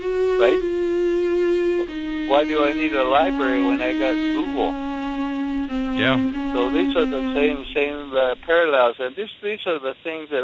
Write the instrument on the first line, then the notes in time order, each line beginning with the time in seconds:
viola
0.00 F#4
0.60 F4
1.88 D#4
3.18 C#4
3.79 D#4
4.43 C#4
5.68 C4
6.33 C#4
6.95 C4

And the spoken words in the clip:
right? Why do I need a library when I got Google? Yeah. So these are the same same uh, parallels, and this, these are the things that